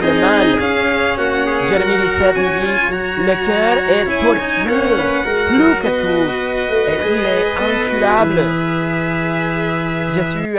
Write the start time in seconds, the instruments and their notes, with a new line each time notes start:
0.00 tuba C4, cello D#4, trumpet G#4, violin D#5
0.59 cello C#4, tuba C#4, violin F5
1.17 tuba A#3, trumpet F#4, violin F#5
1.45 trumpet G#4
1.75 tuba F#3, cello F#4, trumpet A#4
2.34 tuba C#4, trumpet C#5, violin G#5
2.65 cello F4
2.87 tuba F#3, cello F#4, violin A#5
4.06 tuba C#4, cello E4, violin G#5
4.39 cello D#4
4.65 tuba A#3, cello C#4, violin F#5
4.98 trumpet B4
5.24 tuba G#3, cello F#4, trumpet A#4
5.55 tuba F#3
5.81 tuba B3, trumpet B4, violin D#5
6.69 tuba A3
7.01 tuba G#3, cello G#4
7.57 tuba B3, cello A4
7.87 cello F#4
8.16 tuba E3, cello G#4, violin E5